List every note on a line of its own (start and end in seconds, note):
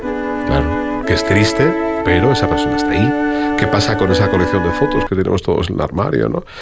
0.00 1.03 B3
0.00 1.03 D4
0.00 1.04 G#4
0.00 1.02 B4
1.02 2.04 C#4
1.02 2.04 E4
1.02 4.07 A4
1.02 2.03 E5
2.04 3.56 D4
2.04 5.07 D4
2.04 4.07 F#5
3.60 4.06 C#4
4.06 5.07 B3
4.06 5.07 B4
4.06 5.07 G#5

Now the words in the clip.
Claro. Que es triste, pero esa persona está ahí. ¿Qué pasa con esa colección de fotos que tenemos todos en el armario, no?